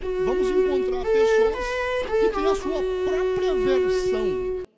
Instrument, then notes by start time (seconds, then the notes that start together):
viola
0.02 F#4
1.03 A4
1.53 B4
2.08 A4
2.33 G4
2.61 F#4